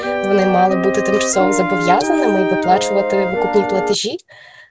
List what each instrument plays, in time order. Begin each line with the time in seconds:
0.00 tuba B3, trombone G4, horn D5, trumpet G5
0.68 tuba C4, horn C5, trumpet D#5
1.33 tuba D4, trombone F4, horn A#4, trumpet F5
1.68 horn G#4
1.99 tuba D#4, trombone D#4, horn G4, trumpet G5
2.63 tuba G#3, horn C5, trumpet F5
3.31 tuba A#3, trombone D4, horn A#4
3.66 horn G#4